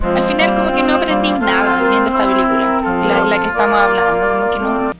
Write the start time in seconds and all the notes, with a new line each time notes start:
0.00 F3 G#3 C4 F4
0.36 G3 A#3
0.66 C4
0.73 G#3
1.06 G3 A#3
1.38 A3 C4 F4 C5
1.78 A#3
2.10 C4 E4
2.48 A#4
2.81 F3 F4 A4
3.51 A#3 D5
4.58 A3 C4